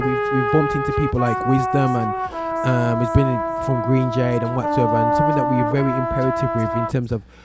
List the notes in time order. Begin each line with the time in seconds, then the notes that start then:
0.00 G#4
1.16 F#4
2.31 E4
4.60 D4
5.76 E4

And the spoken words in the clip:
We've we've bumped into people like Wisdom and um, it's been from Green Jade and whatsoever, and something that we're very imperative with in terms of